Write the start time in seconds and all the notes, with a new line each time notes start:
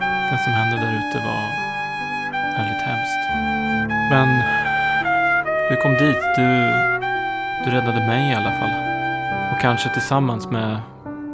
0.00 G5
0.75 G#5
2.32 G5
3.89 G#5
4.64 G5
5.04 F5
5.44 D#5
6.21 F5
7.01 G5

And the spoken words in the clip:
Det som hände där ute var väldigt hemskt. Men du kom dit. Du, du räddade mig i alla fall. Och kanske tillsammans med